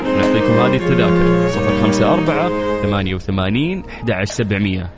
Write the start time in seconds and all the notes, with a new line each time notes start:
0.00 G#3 C4 D#4 C5
0.38 G3 A#3
0.78 F3 G#3 F4 C#5
1.50 G3 A#3 D#4
2.27 G#3 C5